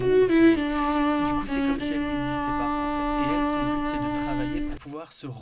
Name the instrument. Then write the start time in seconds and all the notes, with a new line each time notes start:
viola
0.00 F#4
0.29 E4
0.55 D4
1.47 C#4
1.79 D4